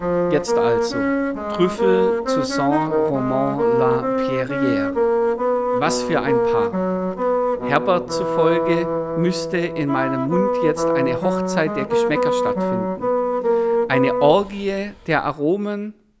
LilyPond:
\new Staff \with { instrumentName = "bassoon" } { \time 4/4 \tempo 4 = 134 f4 ais4 cis'4 gis4 | ais4 c'8 cis'8 dis'8 dis8 gis4 | ais4 c'4 cis'4 ais4 | b4 b,4 ais4 fis4 |
b4 b,4 e2~ | e2 e'4 b4 | e4 fis4 gis8 ais8 b4 | fis4 b4 ais4 b4 | }